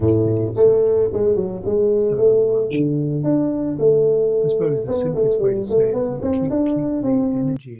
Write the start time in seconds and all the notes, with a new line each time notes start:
0.00 A2
0.56 A3
1.13 G#3
1.35 F#3
1.65 G#3
2.17 A3
2.71 D3
3.23 D4
3.78 A3
4.87 B3
5.14 A3
5.39 G3
5.69 A3
5.93 B3
6.22 C4
6.50 D4
7.02 C4